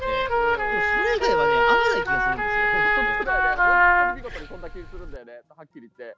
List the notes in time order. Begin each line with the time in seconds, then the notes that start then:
0.00 C5
0.29 A#4
0.57 G#4
1.20 A#4
2.05 F#4
2.37 G#4
3.26 F#4
3.56 F4